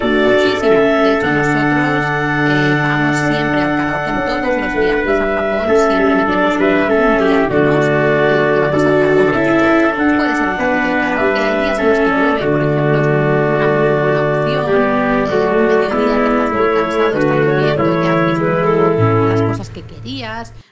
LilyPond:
<<
  \new Staff \with { instrumentName = "clarinet" } { \time 4/4 \tempo 4 = 98 d''4 e''4 fis''2~ | fis''1~ | fis''16 e''2 d''8 e''4~ e''16~ | e''16 d''2. e''8.~ |
e''16 fis''2 e''4. d''16~ | d''1~ | d''2. cis''4 | b'8 cis''16 d''16 cis''4 b'8 a'4. | }
  \new Staff \with { instrumentName = "trumpet" } { \time 4/4 a'1~ | a'2.~ a'16 b'8.~ | b'4~ b'16 a'4. b'8 a'8 g'16~ | g'16 fis'2 a'4.~ a'16~ |
a'4~ a'16 b'2 a'8.~ | a'16 fis'2.~ fis'8. | g'4 fis'4 e'2 | fis'4 e'2. | }
  \new Staff \with { instrumentName = "viola" } { \time 4/4 fis'4 cis'4 d'2~ | d'1~ | d'4~ d'16 cis'4 d'4 cis'8.~ | cis'16 a2 fis'4 e'8.~ |
e'16 d'2. cis'8.~ | cis'16 a2.~ a8. | b4 a4 b4 a4~ | a2 gis4 cis'4 | }
  \new Staff \with { instrumentName = "tuba" } { \time 4/4 d'4 a4 d2~ | d4~ d16 d'4. cis'8 b8 a16~ | a16 g4 a8 g8 fis8 g8 a8.~ | a16 d2 d'4 cis'8.~ |
cis'16 d'4 b4 g4 a8.~ | a16 d2.~ d8. | g4 fis4 gis4 a4 | d4 e2 a,4 | }
>>